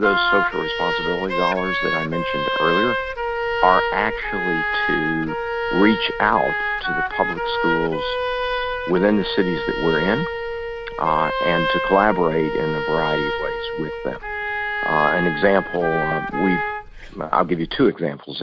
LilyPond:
\new Staff \with { instrumentName = "oboe" } { \time 4/4 \tempo 4 = 114 f'4 ais'4. c''8 cis''4 | c''2 ais'2 | gis'2 ais'2 | gis'4 fis'8 gis'8 ais'4 b'4~ |
b'4 ais'2.~ | ais'4 c''2 ais'4~ | ais'2. gis'4~ | gis'2 g'4 gis'4 | }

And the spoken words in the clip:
those social responsibility dollars that I mentioned earlier are actually to reach out to the public schools within the cities that we're in uh, and to collaborate in a variety of ways with them. Uh, an example, uh, we I'll give you two examples.